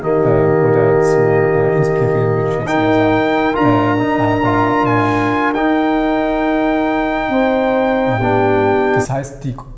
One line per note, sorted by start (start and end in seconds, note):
0.00 2.64 D#3
0.00 2.65 A#3
0.00 2.67 G4
0.00 2.66 D#5
2.64 3.52 D#4
2.64 3.53 D#4
2.64 7.30 A#4
2.64 3.54 G5
3.53 5.54 D4
3.53 3.97 F4
3.53 4.86 A#5
3.98 4.42 D#4
4.44 5.54 F4
4.86 5.52 G#5
5.54 7.28 D#4
5.54 8.20 D#4
5.54 9.05 G5
7.28 8.17 C4
7.28 8.18 C5
8.18 9.05 B3
8.18 9.05 D4
8.18 9.05 G4